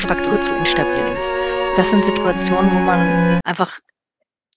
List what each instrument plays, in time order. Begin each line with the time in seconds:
0.00 cello C#4, viola F4, violin C#5 G#5
0.58 cello B3
1.15 cello A#3, viola F#4, violin A#5
1.76 cello G#3
2.26 viola C#4, violin G#5
2.33 cello F#3
2.83 cello F3, violin B4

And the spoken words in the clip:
Fraktur zu instabil ist. Das sind Situationen, wo man einfach